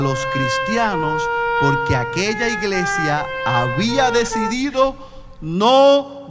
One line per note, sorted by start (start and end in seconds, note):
0.00 0.91 C5
0.91 2.24 A#4
2.24 2.69 G#4
2.71 3.16 G4
3.16 3.85 C5
3.87 4.30 A#4
4.30 4.53 A4